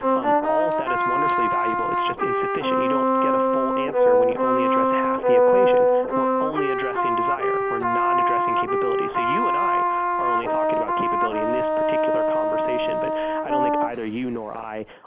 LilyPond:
\new Staff \with { instrumentName = "trombone" } { \time 4/4 \tempo 4 = 138 c'8 d'8 dis'4 f'2~ | f'4 g'4 c'2~ | c'4 b4 c'2 | b2 c'4 g'4 |
f'4 g'4 f'2 | g'4 f'2. | dis'4 f'4 dis'2~ | dis'2. d'4 | }